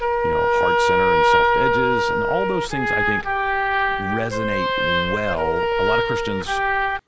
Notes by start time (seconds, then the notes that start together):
0.00 A#4
2.70 G#4
3.24 G4
4.31 C5
5.37 A#4
6.46 G4